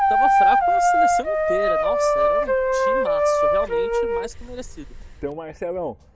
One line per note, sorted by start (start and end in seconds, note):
0.00 0.60 G5
0.60 1.22 F5
1.23 1.84 D#5
1.84 2.45 D5
2.47 3.04 C5
3.04 3.66 D5
3.68 4.29 A#4